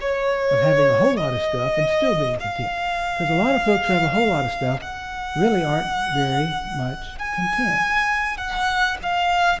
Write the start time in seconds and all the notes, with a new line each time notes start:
0.00 C#5
1.16 D#5
2.39 F5
4.81 F#5
7.18 G#5
8.37 F#5
9.02 F5